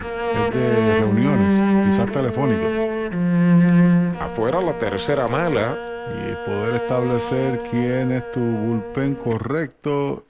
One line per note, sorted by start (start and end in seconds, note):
0.00 0.52 A#3
0.52 1.03 A3
1.03 2.07 G3
2.09 3.10 A3
3.10 4.13 F3
4.13 9.31 A#3